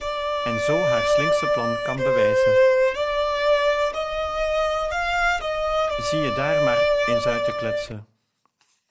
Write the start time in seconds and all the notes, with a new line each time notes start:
0.00 D5
1.98 C5
2.94 D5
3.93 D#5
4.91 F5
5.41 D#5
5.90 D5